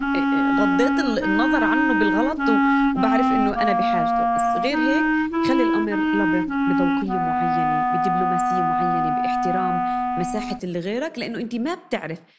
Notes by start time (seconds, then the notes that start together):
0.00 C#4
1.19 D#4
2.36 C#4
2.94 C4
3.53 A#3
4.70 D#4
5.29 E4
5.88 D#4
6.46 C#4
7.06 B3